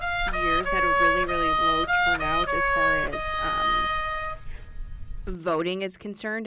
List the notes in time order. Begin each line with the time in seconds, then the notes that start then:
0.00 F5
0.32 D#5
0.64 C#5
1.27 D#5
1.87 F5
2.19 D#5
2.46 C#5
3.12 D#5